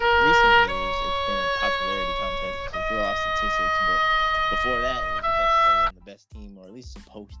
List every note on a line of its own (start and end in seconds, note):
0.00 0.67 A#4
0.67 2.69 C#5
2.72 5.22 D#5
5.22 5.90 E5